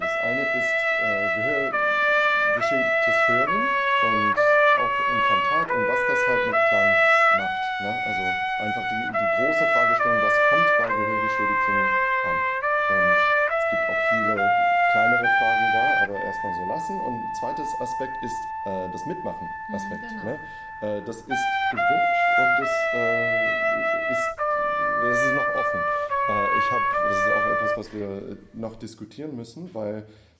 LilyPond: \new Staff \with { instrumentName = "trumpet" } { \time 4/4 \tempo 4 = 69 e''2 d''4 e''4 | cis''4 d''8 cis''4 b'4 e''8~ | e''8 fis''2 e''4 d''8~ | d''8 c''2 d''4 e''8~ |
e''8 f''4 g''4 a''4.~ | a''1~ | a''8 g''8 f''4 e''2 | d''2 cis''4 d''4 | }